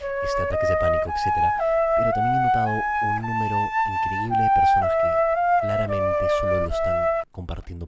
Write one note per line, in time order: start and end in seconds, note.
0.00 0.50 C#5
0.50 1.04 D#5
1.07 1.59 G#5
1.59 2.12 E5
2.12 2.65 F#5
2.65 3.19 G#5
3.21 4.28 A5
4.29 4.81 G5
4.81 5.34 E5
5.34 5.60 F5
5.60 5.87 E5
5.87 6.67 D5
6.69 7.23 E5